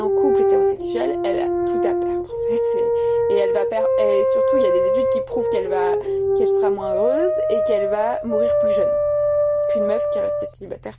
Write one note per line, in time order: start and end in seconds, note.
0.00 0.75 G4
0.78 2.28 F4
2.29 3.75 A#4
3.75 5.25 C5
5.29 5.64 A#4
5.64 6.02 G#4
6.03 6.78 G4
6.79 8.29 D#5
8.29 10.54 D5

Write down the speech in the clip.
en couple hétérosexuel, elle a tout à perdre en fait. Et, elle va perdre. Et surtout, il y a des études qui prouvent qu'elle va, qu'elle sera moins heureuse et qu'elle va mourir plus jeune qu'une meuf qui est restée célibataire